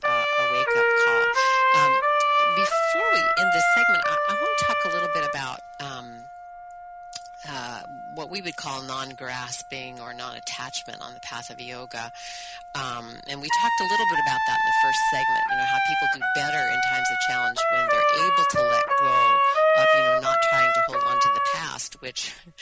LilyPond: \new Staff \with { instrumentName = "trumpet" } { \time 4/4 \tempo 4 = 89 d''4 ais'4 c''4 d''4 | e''4 f''4 d''2 | f''1~ | f''1~ |
f''1 | ais''4 a''2 g''4 | fis''2 e''8 d''8 cis''8 d''8 | cis''4 dis''4 e''4 cis''4 | }